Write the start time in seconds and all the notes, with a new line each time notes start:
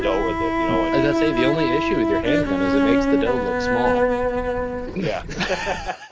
0.00 E4
2.24 D4
2.45 C#4
3.25 B3